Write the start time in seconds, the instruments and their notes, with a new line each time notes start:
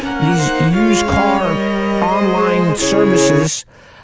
0.00 cello A#3, viola C#4, violin A#4 F#5
0.36 viola D#4, violin C5
0.71 cello G#3, viola F4, violin C#5 F5
1.06 viola C#4
1.39 cello G3, viola A#4, violin D#5
2.08 cello G#3, viola G#4, violin C5
2.78 cello C#3, viola E4, violin G#4 C#5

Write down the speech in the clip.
these used car online services